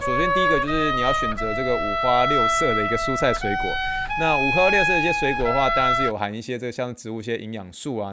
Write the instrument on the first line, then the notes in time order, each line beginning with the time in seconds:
oboe
0.00 C#5
0.66 D#5
1.37 E5
3.40 F#5
4.09 G#5
5.44 E5